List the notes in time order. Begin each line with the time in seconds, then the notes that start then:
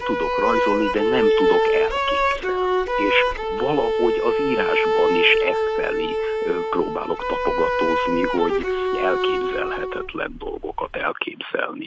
0.00 B4
0.98 A4
1.90 C#5
2.43 F#4
2.86 B4
3.36 A4
7.19 B4
8.38 A4
8.49 G4
8.63 F#4